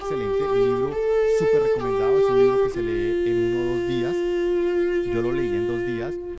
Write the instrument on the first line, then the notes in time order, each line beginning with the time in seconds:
viola
0.00 G4
0.91 A4
1.80 G4
2.74 F4